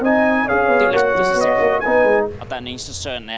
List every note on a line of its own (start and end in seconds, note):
0.00 0.45 C4
0.00 0.48 D#4
0.00 0.45 D#5
0.00 0.48 G#5
0.45 0.67 C#4
0.45 0.93 G#4
0.45 1.81 C#5
0.45 0.93 F5
0.67 0.90 B3
0.92 1.14 A#3
0.92 1.83 F#4
0.92 1.40 F#5
1.15 1.34 F#3
1.34 1.56 B3
1.40 1.80 D#5
1.59 1.82 A#3
1.80 2.30 D#4
1.80 2.26 B4
1.80 2.25 G#5
1.86 2.03 B3
2.03 2.26 G#3